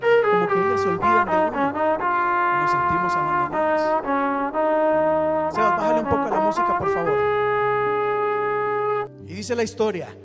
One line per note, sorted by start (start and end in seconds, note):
0.01 0.23 A#4
0.23 0.48 G#4
0.48 0.99 G4
1.01 1.27 F4
1.27 1.52 D#4
1.54 1.74 C#4
1.74 1.99 D#4
1.99 3.51 F4
3.52 4.03 D#4
4.03 4.53 C#4
4.53 5.53 D#4
5.55 5.80 F4
5.80 6.04 D#4
6.04 6.29 C#4
6.34 6.55 D#4
6.55 6.81 F4
6.82 7.05 G4
7.05 9.07 G#4